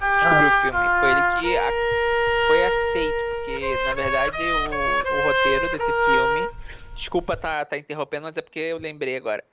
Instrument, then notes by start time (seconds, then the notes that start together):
oboe
0.00 G4
0.71 F4
1.43 A#4
3.61 C5
3.95 C#5
4.32 D#5
4.71 C#5
5.04 C5
5.78 A#4